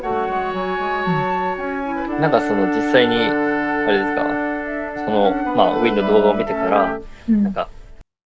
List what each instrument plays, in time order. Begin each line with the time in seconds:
0.00 bassoon A3, clarinet F#4, oboe C#5, flute F#5
0.28 bassoon G#3
0.53 bassoon F#3, flute G#5
0.79 bassoon G#3
1.03 bassoon F#3, flute A5
1.56 bassoon C#4, flute G#5
1.83 clarinet E4
1.95 oboe B4
2.05 bassoon D4, oboe A4, flute F#5
2.31 clarinet D4
3.12 bassoon D3
4.15 bassoon D4
4.65 flute E5
4.93 flute F#5
5.20 bassoon C#4
5.44 bassoon B3, oboe B4
5.69 bassoon A3
5.97 bassoon G3, flute E5
6.45 bassoon A3, clarinet C#4, oboe A4
6.72 oboe G4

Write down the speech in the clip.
うんうん。なんかその実際に、あれですか？その、まあ、ウィンの動画を見てから、うん。なんか、